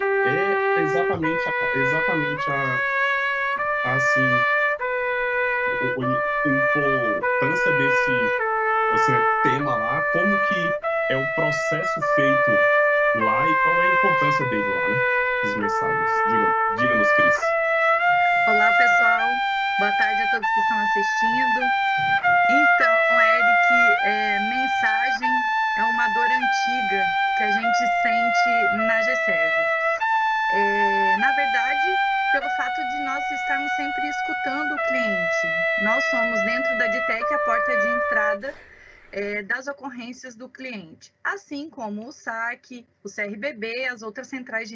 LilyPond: \new Staff \with { instrumentName = "trumpet" } { \time 4/4 \tempo 4 = 50 g'4 b'4 cis''4 d''4 | b'4 d''4 b'4 a'4 | d''4 e''4 d''4 c''4 | b'4 a'4 d''8 e''8 f''4 |
g''4 a''4 g''8 f''8 e''8 f''8 | g''4 a''4 g''4 f''4 | e''4 a''4 g''4 fis''4~ | fis''4 e''2 d''4 | }